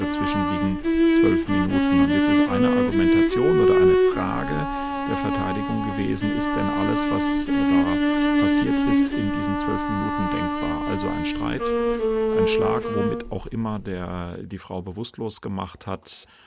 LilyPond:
\new Staff \with { instrumentName = "viola" } { \time 4/4 \tempo 4 = 145 d'2 e'4. d'8 | cis'4 d'4 b4 e'4 | fis'2 cis'2~ | cis'2. d'4~ |
d'2 cis'4 d'4~ | d'4 cis'4 d'2~ | d'1 | ais4 a2 ais4 | }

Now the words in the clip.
Dazwischen liegen zwölf Minuten. Und jetzt ist eine Argumentation oder eine Frage der Verteidigung gewesen, ist denn alles, was äh, da passiert ist, in diesen zwölf Minuten denkbar? Also ein Streit, ein Schlag, womit auch immer der die Frau bewusstlos gemacht hat